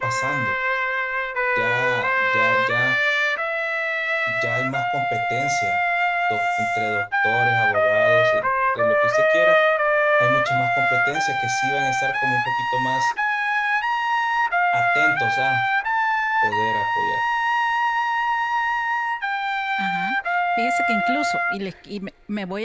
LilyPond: \new Staff \with { instrumentName = "trumpet" } { \time 4/4 \tempo 4 = 89 c''2 b'4 c''4 | d''4 e''2 f''4~ | f''2~ f''8 g''4 dis''8~ | dis''8 c''8 d''8 dis''4 d''4 f''8~ |
f''8 g''4. gis''8 ais''4 gis''8~ | gis''8 ais''4 f''4 g''4 a''8~ | a''8 ais''2.~ ais''8~ | ais''8 g''4. f''2 | }